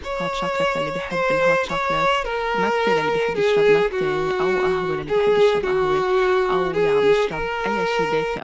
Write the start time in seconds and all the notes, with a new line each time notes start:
0.03 C#5
1.10 C5
1.68 C#5
2.24 A#4
3.34 G#4
3.91 F#4
5.08 G#4
5.63 F#4
6.73 G#4
7.30 A#4